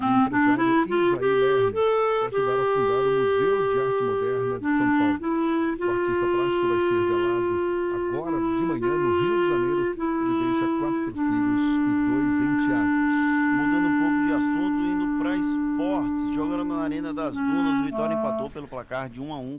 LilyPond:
\new Staff \with { instrumentName = "clarinet" } { \time 4/4 \tempo 4 = 104 c'8 d'8 e'8 f'8 g'4 a'4 | g'1 | d'4 e'4 f'2~ | f'2~ f'16 e'4 f'8.~ |
f'4~ f'16 e'2 d'8.~ | d'1~ | d'1~ | d'2 cis'4 a4 | }